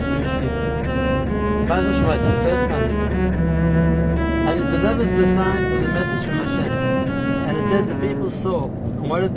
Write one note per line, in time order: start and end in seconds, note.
0.00 0.21 C#4
0.24 0.43 C4
0.43 0.84 A#3
0.85 1.26 C4
1.27 1.68 G#3
1.69 2.09 C#4
2.09 2.49 A#3
2.49 2.70 B3
2.71 2.90 A3
2.90 3.11 G#3
3.12 3.33 F#3
3.35 4.17 E3
4.17 4.58 E4
4.58 4.99 C#4
5.01 5.41 F#3
5.41 5.83 F#4
5.83 6.24 F4
6.27 6.44 D#4
6.44 6.65 C#4
6.67 7.07 C4
7.07 7.48 C#4
7.48 7.88 G#3
7.88 8.29 C#3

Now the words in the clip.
the Jewish people. the first time he came and he delivers the signs and the message from Hashem. And it says the people saw, and what did